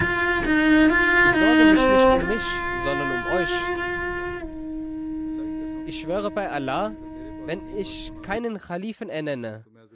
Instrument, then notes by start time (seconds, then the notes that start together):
cello
0.00 F4
0.45 D#4
0.89 F4
1.33 D#4
1.75 C4
2.21 F4
4.42 D#4